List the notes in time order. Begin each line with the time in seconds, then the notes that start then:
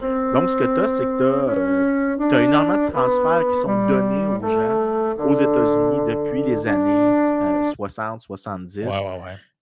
0.00 C4
1.45 C#4
2.18 D4
2.93 B3
3.65 G3
4.41 A3
5.16 D3
6.64 D4